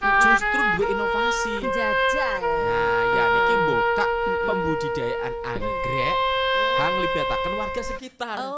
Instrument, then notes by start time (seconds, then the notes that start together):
oboe
0.01 G4
0.40 G#4
0.80 A#4
1.62 C5
2.41 A#4
5.60 C5